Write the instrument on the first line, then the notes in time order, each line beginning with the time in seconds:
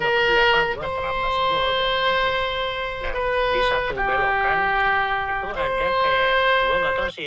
oboe
0.00 A#4
0.82 C5
3.13 B4
3.96 G4
5.55 C5